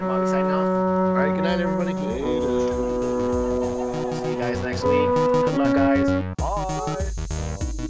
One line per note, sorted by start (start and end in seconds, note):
0.00 2.17 F#3
2.20 4.76 B2
4.79 5.50 B3
5.50 6.21 C#4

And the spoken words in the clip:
and Bobby signing off. All right, good night, everybody. Later. See you guys next week. Good luck, guys. Bye.